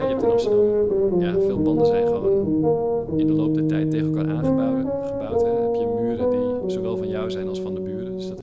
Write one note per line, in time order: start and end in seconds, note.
0.00 0.21 C4
0.22 0.44 A#3
0.44 0.88 G#3
0.89 1.10 G3
1.10 1.32 F3
1.32 1.54 G3
1.55 1.76 D#3
1.76 2.20 A#3
2.22 2.43 G3
2.43 2.62 D#3
2.62 3.07 A#3
3.08 4.40 D#3
4.42 4.84 C4
4.84 5.28 C#4
5.30 6.18 A#3
6.18 6.61 B3
6.61 8.37 F#3